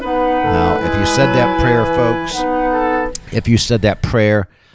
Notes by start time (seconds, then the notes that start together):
0.00 B3 D#4 B4 F#5
0.42 A3
0.77 G#3 E4 G#5
1.19 F#3
1.56 E3
2.31 B3 D#4 F#5
2.72 A4